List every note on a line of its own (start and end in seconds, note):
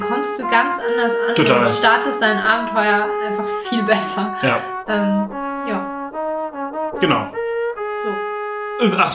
0.00 0.40 G#4
0.42 0.81 F4
0.81 1.62 A#4
1.62 2.23 G#4
2.23 2.44 F#4
2.46 2.86 E4
2.86 3.64 G#4
3.64 4.87 F#4
4.88 5.28 D#4
5.31 6.12 C#4
6.12 6.52 D#4
6.52 6.72 C#4
6.72 6.93 D#4
6.95 7.33 C#4
7.33 7.74 A#4
7.76 8.99 G#4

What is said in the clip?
kommst du ganz anders an Total. und startest dein Abenteuer einfach viel besser. Ja, Ähm, ja, genau. so. Ach